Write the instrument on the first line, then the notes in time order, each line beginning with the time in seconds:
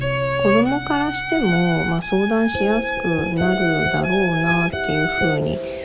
violin
0.00 C#5
0.65 F#5
2.01 G#5
3.36 F#5
4.03 G#5
4.72 F#5